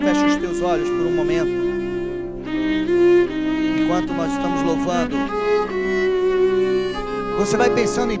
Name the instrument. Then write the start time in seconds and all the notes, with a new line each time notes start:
viola
0.00 D4
0.39 F4
2.46 D#4
2.86 F4
3.29 D#4
4.07 C#4
4.90 B3
5.11 C#4
5.28 G#4
5.69 F#4
6.94 G#4